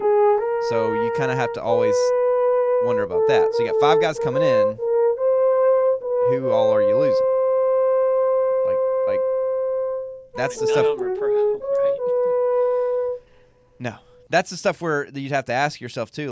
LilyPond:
\new Staff \with { instrumentName = "horn" } { \time 4/4 \tempo 4 = 145 gis'4 ais'2. | b'2.~ b'8 a'8~ | a'8 ais'8 a'4 ais'8 c''4 ais'8~ | ais'8 c''2 b'4 c''8~ |
c''1~ | c''1~ | c''4 b'8 a'4 fis'8 gis'4 | cis''4 b'2. | }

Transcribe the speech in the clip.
So you kind of have to always wonder about that. So you got five guys coming in. Who all are you losing? Like like that's I mean, the none stuff. of them are pro, right? No, that's the stuff where you'd have to ask yourself too.